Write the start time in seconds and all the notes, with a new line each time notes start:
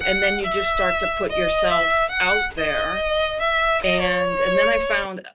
0.00 F#5
0.43 E5
1.29 D#5
1.69 E5
2.09 F#5
2.57 D#5
3.39 E5
3.82 D#5
3.99 C#5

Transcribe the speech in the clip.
and then you just start to put yourself out there. And and then I found